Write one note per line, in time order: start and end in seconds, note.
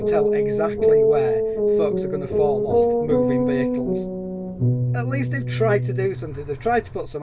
0.00 0.77 G#3
0.79 1.56 A3
1.56 1.90 G#3
1.90 2.29 F#3
2.30 2.69 G#3
2.69 3.08 A#3
3.09 3.85 B3
3.85 4.59 F#3
4.59 6.13 B2